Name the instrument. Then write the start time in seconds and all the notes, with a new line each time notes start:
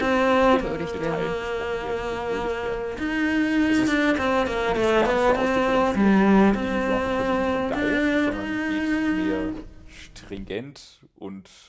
cello
0.00 C4
0.59 A#3
2.98 D#4
3.87 D4
4.17 C4
4.46 A#3
4.76 A3
5.05 B3
5.35 C4
5.95 G3
6.54 C4
7.74 D4
8.32 D#4